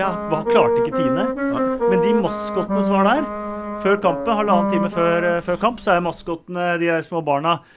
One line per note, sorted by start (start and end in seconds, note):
0.00 0.44 G#3
0.44 0.88 A#3
0.91 1.35 C4
1.35 1.55 C#4
1.55 1.77 C4
1.78 2.23 A#3
2.24 2.67 G#3
2.67 3.12 G3
3.14 4.02 G#3
4.02 4.46 C#3
4.47 4.90 G3
4.90 5.34 G#3